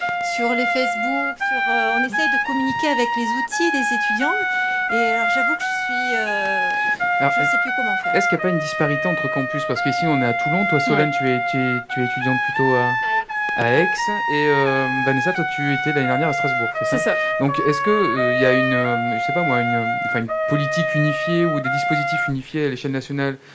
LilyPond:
\new Staff \with { instrumentName = "trumpet" } { \time 4/4 \tempo 4 = 86 f''2 g''4 gis''8 ais''8~ | ais''4 gis''4 fis''4 f''4 | fis''4 gis''4 f''4 fis''8 f''8 | dis''2 f''2~ |
f''4 fis''8 gis''8 a''4 gis''4 | ais''4 gis''4 fis''4 f''4 | dis''4 cis''4 dis''4 f''4~ | f''4 dis''2 f''4 | }